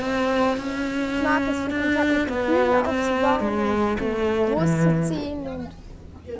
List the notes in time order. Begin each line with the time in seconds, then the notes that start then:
0.00 C4
0.57 C#4
1.70 D4
2.28 B3
2.85 C4
3.40 G#3
3.99 A3
4.57 E3